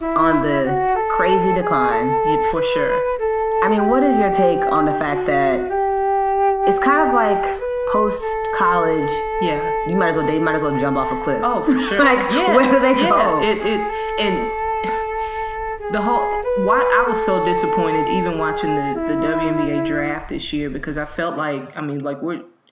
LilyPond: \new Staff \with { instrumentName = "flute" } { \time 4/4 \tempo 4 = 95 e'4 fis'8 a'4 gis'8 a'4 | b'4 a'4 g'2 | fis'4 g'2. | b'4 a'2.~ |
a'2. b'4~ | b'4 a'8 gis'8 a'2~ | a'4 gis'4 b'4 a'4~ | a'4 gis'4 e'2 | }